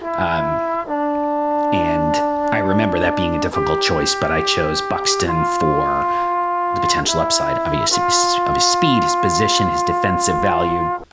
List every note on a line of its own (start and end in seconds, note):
0.00 0.87 E4
0.87 3.51 D4
3.53 5.28 G4
5.28 7.04 F4
7.05 7.91 E4
7.91 11.00 F4